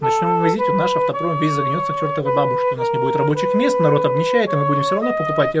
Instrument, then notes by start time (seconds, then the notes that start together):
saxophone
0.01 A4
0.56 B4
1.11 C#5
2.23 B4
2.76 A#4
3.33 B4
4.44 C#5
5.00 D#5